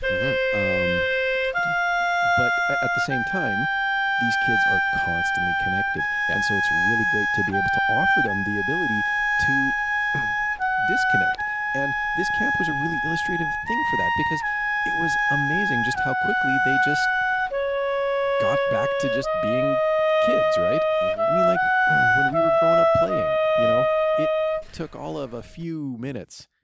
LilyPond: \new Staff \with { instrumentName = "clarinet" } { \time 4/4 \tempo 4 = 78 c''2 f''2 | g''2.~ g''8. gis''16~ | gis''4.~ gis''16 g''4 gis''4~ gis''16~ | gis''4.~ gis''16 fis''4 gis''4~ gis''16~ |
gis''4.~ gis''16 ais''4 gis''4~ gis''16~ | gis''8. fis''2 cis''4~ cis''16~ | cis''4 dis''2~ dis''8 e''8 | fis''4 e''4 dis''2 | }